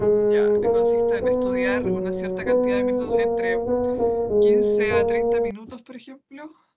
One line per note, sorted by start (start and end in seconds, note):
0.00 0.61 G#3
0.63 1.22 A#3
1.22 1.83 B3
1.83 2.44 F#3
2.45 3.07 B3
3.09 3.67 A#3
3.67 3.97 B3
3.98 4.28 A#3
4.28 4.90 G#3
4.90 5.51 A#3